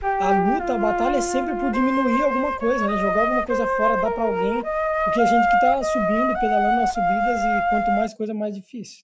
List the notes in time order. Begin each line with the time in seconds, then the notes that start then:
0.02 G4
0.59 F4
1.72 C5
2.59 C#5
2.87 D#5
3.48 C5
4.04 A#4
4.62 D#5
5.18 F5
5.79 D#5
6.34 F#5
6.94 F5